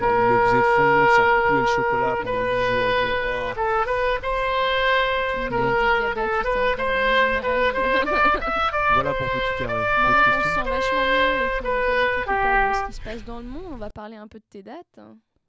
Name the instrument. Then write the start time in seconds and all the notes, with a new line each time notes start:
oboe
0.00 A#4
2.25 B4
3.56 A4
3.86 B4
4.22 C5
5.50 A#4
6.15 A4
6.44 B4
6.77 C5
7.42 B4
7.73 C5
8.05 D5
8.40 E5
8.72 D5
9.03 C5
9.67 D5
10.65 C5
11.64 B4
12.26 G4